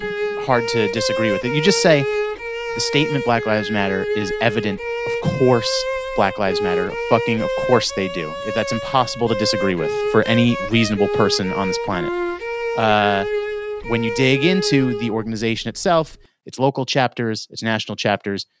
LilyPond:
\new Staff \with { instrumentName = "violin" } { \time 4/4 \tempo 4 = 126 gis'4 ais'4 c''4 ais'4 | gis'4 ais'2 gis'4~ | gis'2 ais'4 c''4~ | c''4. gis'4 ais'4 c''8~ |
c''8 cis''2. c''8~ | c''8 gis'4 c''8 cis''8 dis''8 gis'4 | ais'4 f'4 ais'4 gis'4~ | gis'4 ais'4 gis'2 | }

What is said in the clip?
hard to disagree with it. You just say the statement Black Lives Matter is evident. Of course Black Lives Matter. Fucking of course they do. That's impossible to disagree with for any reasonable person on this planet. Uh when you dig into the organization itself, its local chapters, its national chapters,